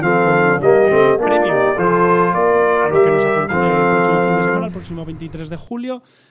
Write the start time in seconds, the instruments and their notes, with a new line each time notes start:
0.00 tuba F3, trombone C4, horn A4, trumpet F5
0.61 tuba G3, trombone A#3, horn G4, trumpet D#5
0.89 tuba A3, trombone C4
1.17 tuba A#3, trombone D4, horn F4, trumpet D5
1.47 trombone D#4, horn G4
1.75 tuba F3, trombone F4, horn A4, trumpet C5
2.34 tuba A#3, horn A#4, trumpet D5
2.90 tuba G3, trombone G4, trumpet E5
3.48 tuba F3, trombone C4, horn A4, trumpet F5